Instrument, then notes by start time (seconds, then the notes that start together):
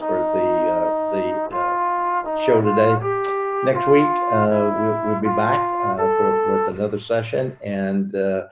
trombone
0.00 D#4
1.51 F4
2.24 D#4
2.62 F4
3.00 G4
3.74 F4
4.49 E4
5.24 F4
5.97 A4